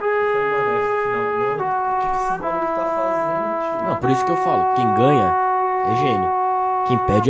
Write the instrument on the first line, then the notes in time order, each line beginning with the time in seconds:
trombone
0.00 G#4
1.58 F#4
2.41 E4
4.02 F#4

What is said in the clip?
eu falei, mano, é final. Não, o que, que esse maluco tá fazendo, tio? Não, por isso que eu falo, quem ganha é gênio. Quem perde